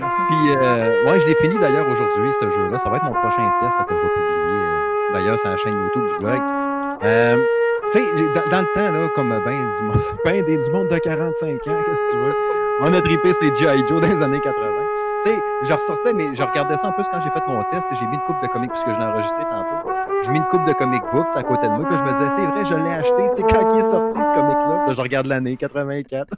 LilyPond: \new Staff \with { instrumentName = "trombone" } { \time 4/4 \tempo 4 = 77 f'4 ais'4 gis'4. fis'8 | f'4 gis'2. | cis'4 ais'4 gis'2~ | gis'4 ais'2 gis'4~ |
gis'1~ | gis'4 fis'2. | e'4. fis'16 g'16 fis'4 e'8 d'8 | cis'4. b8 a4 d'4 | }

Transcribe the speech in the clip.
Puis, euh, ouais, je l'ai fini d'ailleurs aujourd'hui, ce jeu-là. Ça va être mon prochain test que je vais publier. euh, D'ailleurs, c'est la chaîne YouTube du blog. Euh, tu sais, dans, dans le temps, là, comme ben du, monde, ben des, du monde de 45 ans, qu'est-ce que tu veux? On a trippé ces G.I. Joe dans les années 80. Tu sais, je ressortais, mais je regardais ça en plus quand j'ai fait mon test. J'ai mis une coupe de comics puisque je l'ai enregistré tantôt. Je mets une coupe de comic book à côté de moi, puis là, je me disais, c'est vrai, je l'ai acheté, tu sais, quand il est sorti, ce comic-là. Là, je regarde l'année, 84.